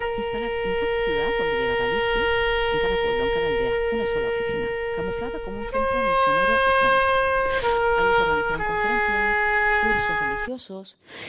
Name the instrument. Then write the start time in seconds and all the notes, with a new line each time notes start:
oboe
0.00 A#4
5.72 C5
7.62 A#4
8.58 G#4